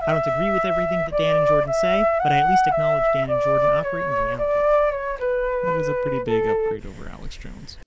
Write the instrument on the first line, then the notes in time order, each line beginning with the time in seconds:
flute
0.00 E5
1.11 D5
1.66 E5
2.19 F#5
2.71 E5
3.27 D5
3.82 C#5
4.38 D5
4.91 C#5
5.19 B4
6.26 A4